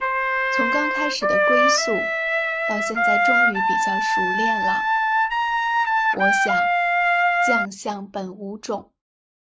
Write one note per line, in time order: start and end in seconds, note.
0.01 1.18 C5
1.21 1.77 D5
1.77 2.94 E5
2.95 3.54 F5
3.54 5.30 A5
5.30 5.86 A#5
5.86 6.15 A5
6.19 6.48 G5
6.48 7.65 F5